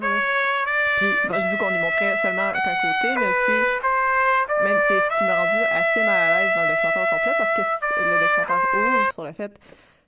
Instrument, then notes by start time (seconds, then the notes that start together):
trumpet
0.01 C#5
0.65 D5
1.32 E5
2.54 F#5
3.16 B4
3.82 C5
4.48 D5
5.10 E5
7.81 D5
8.48 C5